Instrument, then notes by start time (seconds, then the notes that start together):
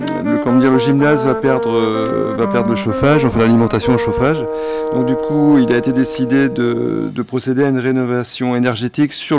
bassoon
0.00 D#4
0.24 D4
0.46 C4
0.71 A#3
0.97 A3
1.42 A#3
1.92 C4
2.40 G3
2.86 C4
3.09 A#3
3.30 G#3
3.80 A#3
4.30 D#3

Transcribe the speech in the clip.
le, gymnase va perdre, euh, va perdre le chauffage, enfin l'alimentation au chauffage. Donc du coup, il a été décidé de, de procéder à une rénovation énergétique sur